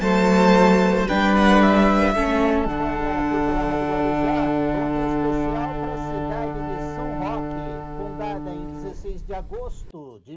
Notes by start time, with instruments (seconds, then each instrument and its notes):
0.00 cello F#3, viola A3, violin C5 A5
1.08 cello G3, viola D4, violin B4 G5
1.36 violin F#5
1.61 violin E5
2.14 cello A3, viola C#4, violin A4
2.66 cello D3, viola D4, violin F#5